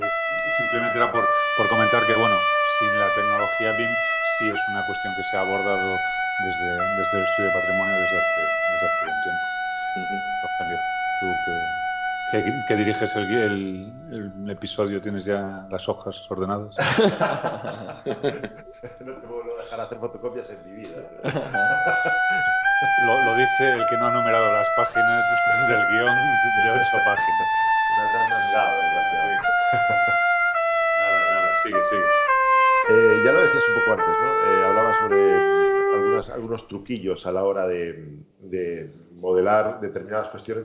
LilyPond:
\new Staff \with { instrumentName = "trumpet" } { \time 4/4 \tempo 4 = 53 e''4 d''2 e''4 | fis''2 e''2 | fis''1 | e''1~ |
e''2. fis''4 | g''4 e''4 f''4 g''4 | a''4 g''4 f''4 e''4 | d''8 c''8 ais'4 a'4 g'4 | }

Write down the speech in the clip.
que simplemente era por, por comentar que, bueno, sin la tecnología BIM sí es una cuestión que se ha abordado desde, desde el estudio de patrimonio desde hace, desde hace ya un tiempo. Rogelio, tú que, que- que diriges el, gui- el- el episodio, ¿tienes ya las hojas ordenadas? No te puedo dejar hacer fotocopias en mi vida. Lo, lo dice el que no ha numerado las páginas del guion de ocho páginas. Las han mangado, desgraciado. Nada, nada, sigue, sigue. Eh, ya lo decías un poco antes, ¿no? Eh, hablabas sobre mm, algunas, algunos truquillos a la hora de, de modelar determinadas cuestiones